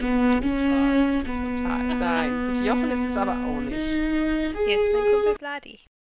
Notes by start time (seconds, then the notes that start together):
0.00 B3
0.41 C#4
1.26 B3
3.71 D#4
4.54 G#4